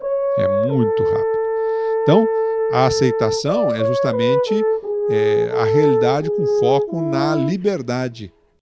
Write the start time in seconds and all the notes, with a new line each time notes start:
0.00 C#5
0.69 A4
3.45 D5
3.77 C#5
4.12 B4
4.46 A4
4.83 G#4
5.49 A4
6.21 G#4
6.87 E4